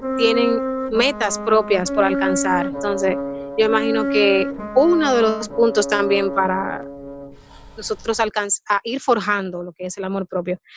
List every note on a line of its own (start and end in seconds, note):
0.00 0.91 C4
0.93 1.82 G#3
1.82 2.71 C#4
2.71 3.62 C#3
3.62 4.52 C#4
4.57 5.48 G#3
5.48 7.30 C#3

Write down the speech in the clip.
tienen metas propias por alcanzar. Entonces, yo imagino que uno de los puntos también para nosotros alcanzar, a ir forjando lo que es el amor propio